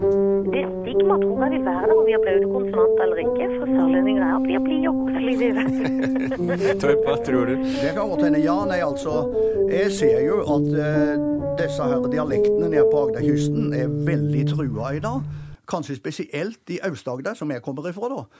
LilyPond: \new Staff \with { instrumentName = "tuba" } { \time 4/4 \tempo 4 = 132 g4 fis4 g4 c'4 | a4 g4 a4 b4 | c'1~ | c'2 f8 g8 a8 ais8 |
c'4 cis'4 d'4 cis'4 | b8 a8 g4 a4 d4 | d'4 cis'4 b4 gis4 | a4 d2. | }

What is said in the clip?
det stigma tror jeg vil være der om vi har blaute konsonanter eller ikke. For sørlendinger er blide bli og koselige, Torp, hva tror du? Det kan godt hende. Ja, nei, altså. Jeg ser jo at eh, disse her dialektene nede på Agderkysten er veldig trua i dag. Kanskje spesielt i Aust-Agder, som jeg kommer ifra, da.